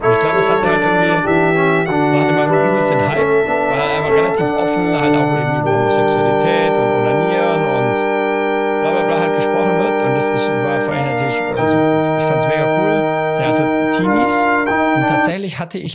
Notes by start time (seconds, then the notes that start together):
0.00 A3 E4 A4 C#5
0.33 G3
0.61 F#3 D4 D5
1.23 E3 G4 E5
1.54 C#4
1.86 D3 D4 F#4 F#5
2.48 G3 B4 E5
3.08 A4
3.14 A3 C#4
3.44 B3 D4
3.72 C#4 E4
4.06 A3 C#4
4.37 D4 F#5
5.00 D3
5.63 G3 A#4 G5
10.90 A#3 F5
11.55 D#3 D#4 G5
13.44 D#4
14.03 D4 F4 F5
14.66 D#4 G5
15.00 D4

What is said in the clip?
Und ich glaube, das hatte halt irgendwie hatte mal irgendwie übelst den Hype, war halt einfach relativ offen, halt auch eben über Homosexualität und Onanieren und bla bla bla halt gesprochen wird. Und das ist, war, fand ich natürlich, also ich fand es mega cool. Das sind also Teenies. Und tatsächlich hatte ich.